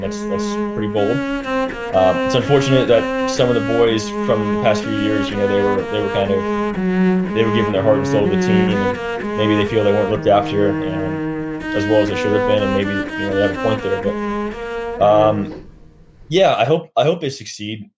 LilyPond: \new Staff \with { instrumentName = "cello" } { \time 4/4 \tempo 4 = 124 gis2 cis'4 c'8 ais8 | c'4 cis'4 c'4 cis'4 | gis2 cis'4 b4 | ais4 gis4 fis4 gis4 |
cis4 fis4 b8 ais8 gis4 | ais4 dis2. | dis'4 b4 c'8 d'8 dis'8 d'8 | c'8 ais8 gis4 ais4 dis4 | }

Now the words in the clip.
That's that's pretty bold. Um, it's unfortunate that some of the boys from the past few years, you know, they were they were kind of they were giving their heart and soul to the team, and maybe they feel they weren't looked after um, as well as they should have been, and maybe you know they have a point there. But um, yeah, I hope I hope they succeed.